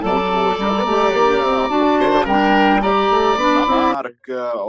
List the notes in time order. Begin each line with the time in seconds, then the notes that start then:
0.00 F#3 A4 D5 A5
0.57 G3 A#5
0.84 A3 G4
1.13 A#3
1.42 C4
1.68 D4 F#4 A5
2.00 C5
2.24 G3 D4 A#4 G5
2.81 G4 D5 A#5
3.10 A3
3.35 B3 D4 B5
3.66 C4 E4